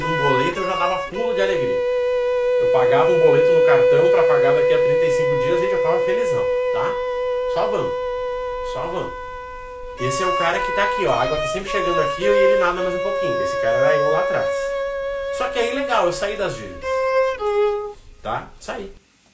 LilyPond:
\new Staff \with { instrumentName = "violin" } { \time 4/4 \tempo 4 = 107 b'4 cis''4 b'2~ | b'1~ | b'1~ | b'1~ |
b'4.~ b'16 cis''4 b'4 dis''16~ | dis''8. cis''4 c''4 cis''4~ cis''16~ | cis''1~ | cis''2 c''4 gis'4 | }